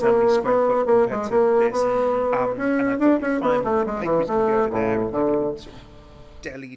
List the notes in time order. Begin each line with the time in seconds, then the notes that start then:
0.00 A#3
0.44 B3
0.85 A#3
1.10 G#3
1.30 A#3
1.71 B3
2.56 C#4
2.98 D4
3.20 C#4
3.41 B3
3.64 A3
3.86 G#3
4.03 E3
4.27 A3
4.70 A2
5.11 D3